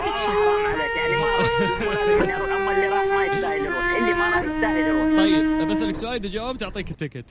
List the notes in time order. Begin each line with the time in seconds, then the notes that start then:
0.00 G#4
0.73 A#4
1.82 G#4
2.21 G4
3.67 F4
4.43 D#4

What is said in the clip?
والله يستكشف. حرام عليك يعني ما أروح مو لازم اني أروح أما اللي راح ما يستاهل يروح. اللي ما راح يستاهل يروح. طيب بسألك سؤال إذا جاوبت أعطيك التيكت